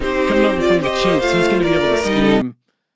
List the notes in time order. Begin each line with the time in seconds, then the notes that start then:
0.00 C4 D#4 G4 C5
0.59 F4 D5
0.80 G4 C5 D#5
1.02 A#3
1.19 A3 F4 F5
1.61 A#3 A#4 D5
1.84 A3
2.02 G3 D#4 D#5
2.21 A4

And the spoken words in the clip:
coming over from the Chiefs, he's going to be able to scheme